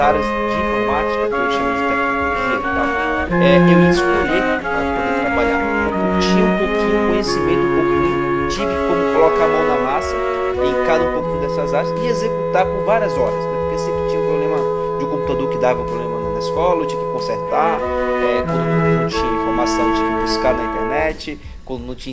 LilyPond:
<<
  \new Staff \with { instrumentName = "trumpet" } { \time 4/4 \tempo 4 = 91 dis''2 f''2 | fis''4 gis''4 fis''4 f''4~ | f''4 dis''2 cis''4~ | cis''4 e''2. |
dis''4 e''2.~ | e''1~ | e''2. dis''4 | e''4 cis''2. | }
  \new Staff \with { instrumentName = "saxophone" } { \time 4/4 c''2 cis''2~ | cis''4 c''4 cis''8 dis''8 gis'4 | ais'2 gis'2~ | gis'4 cis''2. |
b'1~ | b'1~ | b'1~ | b'4 a'2. | }
  \new Staff \with { instrumentName = "viola" } { \time 4/4 gis'1 | cis'8 dis'8 f'4. dis'8 cis'4~ | cis'2 c'4 f'4~ | f'4 gis'2 fis'4~ |
fis'4 gis'2.~ | gis'1~ | gis'2. fis'4 | gis'4 e'2. | }
  \new Staff \with { instrumentName = "cello" } { \time 4/4 gis2 cis'4. c'8 | ais4 f4 ais8 c'8 cis'8 c'8 | ais8 gis8 fis4 gis4 cis4~ | cis4 cis'4 b4 ais4 |
b4 e2.~ | e1~ | e2~ e8 a8 b4 | e4 a2. | }
>>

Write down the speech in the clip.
áreas de informática, que hoje chama de tecnologia e tal, é, eu ia escolher para poder trabalhar. Porque eu tinha um pouquinho, conhecimento um pouquinho, tive como colocar a mão na massa em cada um pouquinho dessas áreas e executar por várias horas, né? Porque sempre tinha um problema de um computador que dava um problema na escola, eu tinha que consertar, é, quando não, não, tinha informação, tinha que buscar na internet, quando não tinha